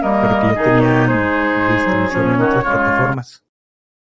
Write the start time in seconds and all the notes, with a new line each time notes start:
0.00 G3 A#3 A#4 D#5
0.55 D#3 D#4 G#4
0.79 G4 C#5
1.06 G#3 G#4 C5
1.85 F#3
2.08 F3 C#4 C#5
2.36 D#3 F#4
2.63 C#3 G#3 F4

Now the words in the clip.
pero que ya tenían distribución en otras plataformas.